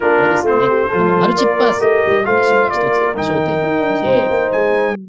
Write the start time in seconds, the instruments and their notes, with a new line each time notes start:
0.00 tuba A#3, trombone D4, horn F4, trumpet A#4
0.42 tuba A3, trombone C4, trumpet C5
0.68 horn G4
0.88 tuba F3, trombone F4, horn A4
1.34 tuba A#3, horn A#4, trumpet D5
1.79 tuba A3, trombone G4, trumpet D#5
2.06 tuba G3
2.24 tuba A3, trombone F4, horn C5, trumpet F5
2.69 tuba A#3, horn A#4, trumpet D5
3.16 tuba D#3, trombone D#4, trumpet G5
3.62 tuba D#4
3.80 tuba D4
4.05 tuba C4, horn C5
4.30 tuba A#3
4.52 tuba G#3, trumpet G#5